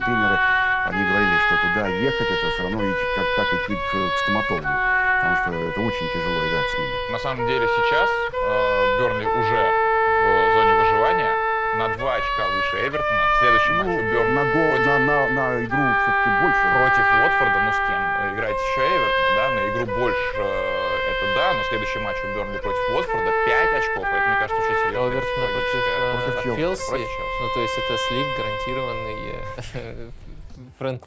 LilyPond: \new Staff \with { instrumentName = "oboe" } { \time 4/4 \tempo 4 = 65 fis'4 gis'4 ais'4 b'4 | cis''4 fis'4 b'2 | ais'4 b'4 a'2~ | a'4 cis''4 d''4 a'4~ |
a'4 g'2. | c''4. b'8 c''2~ | c''8 b'8 a'4 g'8 a'8 b'4~ | b'4 c''2. | }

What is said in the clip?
тренеры, они говорили, что туда ехать, это все равно идти, как, как идти к, к стоматологу, потому что это очень тяжело играть с ними. На самом деле сейчас э, Бернли уже в зоне выживания, на два очка выше Эвертона. Следующий ну, матч у Бернли на, гол, против... на, на, на игру все-таки больше. Против Уотфорда, ну с кем? Играть еще Эвертону, да, на игру больше э, это да, но следующий матч у Бернли против Уотфорда 5 очков, а это, мне кажется, очень серьезно. Эвертона против, э, против Челси. Против Челси. Ну, то есть это слив гарантированный. Фрэнк